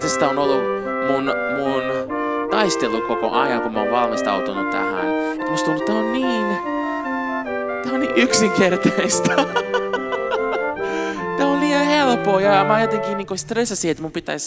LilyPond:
<<
  \new Staff \with { instrumentName = "trumpet" } { \time 4/4 \tempo 4 = 145 e''4 d''4 e''4 f''4 | dis''4 d''4 c''2 | ais'4 d''4 dis''4 f''4 | g''4 a''4 ais''4 a''4 |
ais''4 a''4 g''8 f''8 e''4 | f''4 e''4 d''2 | e''4 f''4 g''4 a''4~ | a''4 g''4 f''4 e''4 | }
  \new Staff \with { instrumentName = "horn" } { \time 4/4 c''4 b'4 c''4 d''4 | c''4 ais'2~ ais'8 a'8 | f'4 d''4. c''8 ais'4~ | ais'4 c''2. |
d''8 e''8 f''8 e''8 d''4 c''4~ | c''8 b'8 c''2 b'4 | c''2 ais'4 a'4 | d''4 cis''4 d''4 cis''4 | }
  \new Staff \with { instrumentName = "trombone" } { \time 4/4 g'1~ | g'4 f'4 g'4 f'8. dis'16 | d'4 g'2 f'4 | dis'4 f'4 g'4 f'4~ |
f'2 g'2 | f'4 g'4 a'4 g'4~ | g'4 c'8 d'8 e'4 f'4~ | f'4 g'4 a'2 | }
  \new Staff \with { instrumentName = "tuba" } { \time 4/4 c'4 g4 c'4 b4 | c'4 d'4 e'4 f'4 | ais4 b4 c'4 d'4 | dis'2 e'4 f'4 |
d'4 c'4 b4 c'8 b8 | a4 g4 f4 g4 | c'8 ais8 a4 g4 f4~ | f4 e4 d4 a4 | }
>>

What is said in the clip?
tästä on ollut mun, mun taistelu koko ajan, kun mä oon valmistautunut tähän. Että musta tuntuu, että tämä on niin, tämä on niin yksinkertaista. Tämä on liian helppoa ja mä jotenkin niin stressasin, että mun pitäisi